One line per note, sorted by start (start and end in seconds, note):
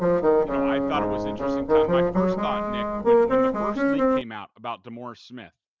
0.00 0.21 F3
0.21 0.45 D#3
0.46 0.92 C#3
0.92 1.38 G#2
1.38 1.62 C#3
1.68 1.87 D#3
1.87 2.10 F3
2.14 2.36 F#3
2.36 3.03 G#3
3.03 3.27 A#3
3.29 3.52 C4
3.53 3.75 G#3
3.75 3.97 C#4
3.97 4.20 C4